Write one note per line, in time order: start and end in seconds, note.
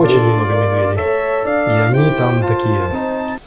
0.00 0.47 D4
0.00 0.95 F4
0.00 0.48 A4
0.00 0.97 D5
0.49 0.94 A#3
0.49 0.97 D5
0.94 1.43 A3
0.94 1.92 A4
0.94 1.44 C#5
0.94 1.45 E5
1.44 1.92 D4
1.44 1.91 D5
1.44 1.94 F5
1.91 2.41 E4
1.91 2.41 G4
1.91 3.36 C5
1.91 2.42 G5
2.41 2.89 F4
2.41 2.90 F4
2.41 3.38 A5
2.91 3.38 C4
2.91 3.38 D#4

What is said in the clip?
Очень много медведей. И они там такие